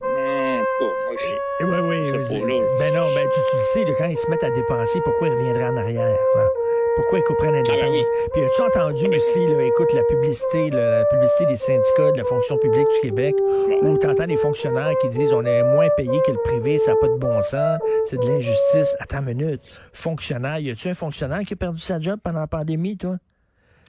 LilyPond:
\new Staff \with { instrumentName = "horn" } { \time 4/4 \tempo 4 = 101 c''2 cis''2 | c''2. ais'4~ | ais'2 c''4 ais'4~ | ais'2 c''4 ais'4~ |
ais'4. c''8 d''4. c''8~ | c''8 b'8 a'4 g'2 | a'8 ais'8 c''8 a'8 d''4 c''8 ais'8 | a'4 d''8 e''8 a'8 b'8 cis''4 | }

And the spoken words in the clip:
Non, en tout cas, moi, je, Oui, oui. Oui, pas là. Ben non, ben tu, tu le sais, quand ils se mettent à dépenser, pourquoi ils reviendraient en arrière? Là? Pourquoi ils couperaient la Ah, ben dépense? Puis as-tu entendu Ah, ben, aussi, là, écoute, la publicité, là, la publicité des syndicats de la fonction publique du Québec, Ouais. où tu entends des fonctionnaires qui disent on est moins payé que le privé, ça n'a pas de bon sens, c'est de l'injustice. Attends une minute. Fonctionnaire, y a-tu un fonctionnaire qui a perdu sa job pendant la pandémie, toi?